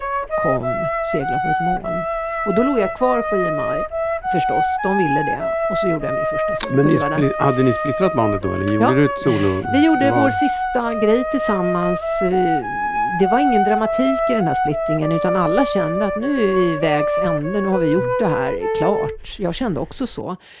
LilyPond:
\new Staff \with { instrumentName = "flute" } { \time 4/4 \tempo 4 = 100 cis''8 dis''8 e''4 fis''4 e''4~ | e''4 dis''4. e''8 fis''4 | gis''4 e''4 dis''4 cis''4 | dis''2 cis''2 |
fis''2 dis''2 | e''8 fis''8 gis''4 fis''4 e''4 | fis''8 e''8 d''2 cis''4 | d''4 cis''8 b'4. a'4 | }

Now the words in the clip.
kom Segla på ett moln. Och då låg jag kvar på IMI förstås. De ville det. Och så gjorde jag min första solskiva där. hade ni splittrat bandet då, eller gjorde Ja. du ett solo? Vi gjorde var- vår sista grej tillsammans. Eh, Det var ingen dramatik i den här splittringen, utan alla kände att nu är vi i vägs ände, nu har vi Mm. gjort det här klart. Jag kände också så.